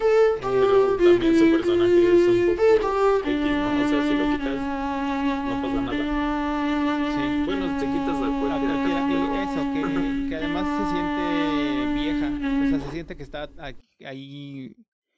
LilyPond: \new Staff \with { instrumentName = "viola" } { \time 4/4 \tempo 4 = 150 a'4 g'4. f'8 e'4 | f'2~ f'8 a'8 g'4 | d'2. cis'4~ | cis'2~ cis'8. d'4~ d'16~ |
d'2~ d'8. cis'4~ cis'16~ | cis'1~ | cis'2 d'2~ | d'2. cis'4 | }